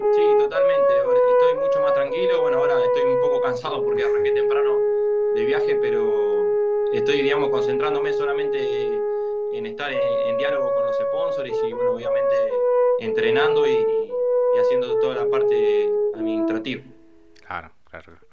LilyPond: \new Staff \with { instrumentName = "horn" } { \time 4/4 \tempo 4 = 115 gis'4 cis''4 b'4 cis''4 | b'2. gis'4~ | gis'1~ | gis'1~ |
gis'2. cis''4~ | cis''2 a'8 b'8 cis''4 | b'4 a'2 b'4~ | b'8 a'8 gis'2 e'4 | }